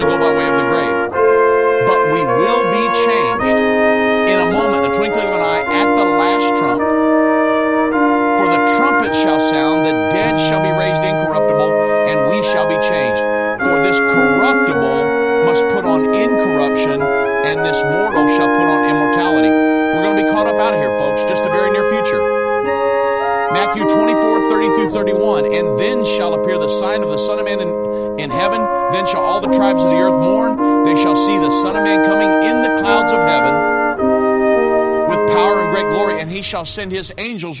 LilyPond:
<<
  \new Staff \with { instrumentName = "trumpet" } { \time 4/4 \tempo 4 = 53 ais'4 c''4 cis''4 dis''4 | f''2 d''4 f''4 | g''2 dis''4 gis''4 | f''4 fis''4 dis''4 f''16 gis''16 fis''8 |
gis''4 g''4 gis''2 | ais''8. c'''16 ais''4 gis''2~ | gis''1 | g''4 f''4 dis''4 c''4 | }
  \new Staff \with { instrumentName = "horn" } { \time 4/4 f'4 c''4. ais'8 gis'4~ | gis'4 ais'2.~ | ais'2 c''2 | gis'4 ais'4 gis'2 |
ais'2 c''2 | cis''8 f''8 dis''8 ais'8 c''2~ | c''4 cis''4 c''4 ais'4~ | ais'4. gis'8 g'4 gis'4 | }
  \new Staff \with { instrumentName = "trombone" } { \time 4/4 cis'4 f'2 dis'4 | cis'8 dis'8 f'4 dis'4 f'4 | dis'1 | cis'2 dis'4 e'8 dis'8 |
f'4 dis'2 gis'4~ | gis'4 g'4 dis'2~ | dis'4 f'4 dis'4 f'4 | dis'4 d'4 dis'2 | }
  \new Staff \with { instrumentName = "tuba" } { \time 4/4 ais4 a4 ais4 c'4 | cis'4 d'4 dis'4 d'4 | dis'4 dis4 gis2 | cis'8 c'8 ais4 c'4 cis'4 |
d'4 dis'4 gis2 | cis'4 dis'4 gis2~ | gis4 cis'4 c'4 d'4 | dis'4 ais4 c'8 ais8 gis4 | }
>>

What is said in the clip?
to go by way of the grave. But we will be changed in a moment, in a twinkling of an eye, at the last trump. For the trumpet shall sound, the dead shall be raised incorruptible, and we shall be changed. For this corruptible must put on incorruption, and this mortal shall put on immortality. We're going to be caught up out of here, folks, just a very near future. Matthew 24, 30 through 31. And then shall appear the sign of the Son of Man in, in heaven. Then shall all the tribes of the earth mourn. They shall see the Son of Man coming in the clouds of heaven with power and great glory. And he shall send his angels